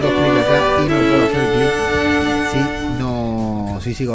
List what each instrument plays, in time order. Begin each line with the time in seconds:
0.00 cello B3, viola D4, violin F#4 D5
0.46 viola G4, violin B4
0.86 cello C#4, viola E4, violin A4 E5
1.30 cello D4, viola D4, violin F#5